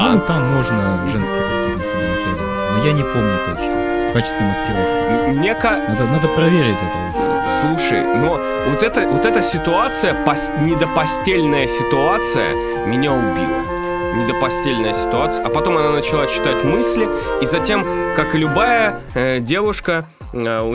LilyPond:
<<
  \new Staff \with { instrumentName = "flute" } { \time 4/4 \tempo 4 = 101 a'2 d''4 c''4 | d''4 dis''4 f''4 g''4 | f''4 g''2 gis''4 | g''4 f''4 dis''4 f''4 |
g''2 a''4 ais''4~ | ais''4. g''4. a''4~ | a''4 f''4 d''4 dis''4 | d''4 c''2 ais'4 | }
  \new Staff \with { instrumentName = "oboe" } { \time 4/4 f'2 ais'4 c''4 | b'4 c''4 ais'2~ | ais'2 c''2 | ais'4 gis'8 ais'8 c''4 ais'4~ |
ais'2 c''4 d''4~ | d''2 c''2~ | c''2 ais'4 c''4~ | c''8 ais'4 a'16 g'16 a'4 f'4 | }
  \new Staff \with { instrumentName = "viola" } { \time 4/4 d'2 g'8 f'8 dis'4 | g'2 f'4 dis'4 | d'4 dis'2. | cis'8 dis'8 f'4 gis'4 f'4 |
dis'2. f'4~ | f'2 e'4 f'4~ | f'2. fis'16 g'16 f'8~ | f'4 g'8 c'8 f'8 dis'8 d'4 | }
  \new Staff \with { instrumentName = "bassoon" } { \time 4/4 d8 e8 f4 g4 gis4 | g4 c'4 d'4 dis'4 | ais4 dis'8 d'8 c'8 ais8 gis4 | ais8 c'8 cis'4 c'4 d'4 |
dis'4 d'4 c'4 ais4~ | ais2 c'4 f4~ | f4 a4 ais4. a8 | ais8 d8 dis4 f4 ais,4 | }
>>